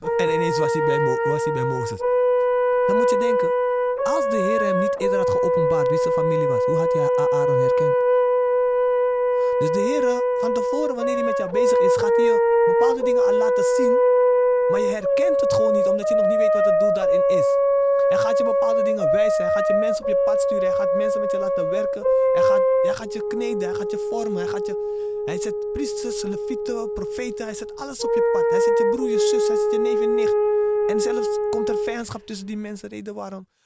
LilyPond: \new Staff \with { instrumentName = "horn" } { \time 4/4 \tempo 4 = 60 ais'2 b'2 | cis''4 b'2.~ | b'2. cis''8 b'8 | ais'4 b'2 cis''4 |
dis''4 cis''2 dis''4 | cis''2 c''4 gis'4~ | gis'1 | ais'4 gis'2. | }